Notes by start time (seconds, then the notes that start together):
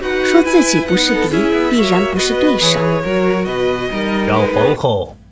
0.00 D#4 F#4 B4 F#5
0.43 E4 G#5
0.86 B3 D#4 F#5
1.13 A4
1.29 C#4 E4 G#4 E5
1.52 B3
1.74 A#3 F#4 C#5
2.15 B3 B4 D#5
2.60 E3 G#4 C#5
3.02 F#3 F#4 A#4
3.44 B2 B4 D#5
3.89 G3 D#4 A#4
4.33 G#3 B4
4.52 B3 G#4